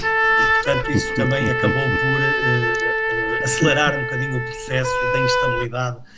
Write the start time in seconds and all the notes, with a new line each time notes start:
0.02 A4
0.64 B4
0.83 A4
4.83 B4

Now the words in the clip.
E, portanto, isso também acabou por uh, uh, acelerar um bocadinho o processo da instabilidade